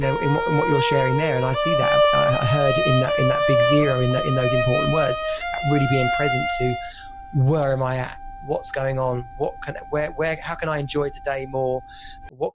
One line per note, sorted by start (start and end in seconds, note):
0.01 1.53 A#4
1.53 2.29 D5
2.29 3.06 D#5
3.07 3.83 D5
3.83 5.37 D#5
5.40 6.92 F5
6.92 12.29 G5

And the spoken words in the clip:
know, in what, in what, you're sharing there, and I see that I heard in that in that big zero in that in those important words about really being present to where am I at, what's going on, what can where where how can I enjoy today more, what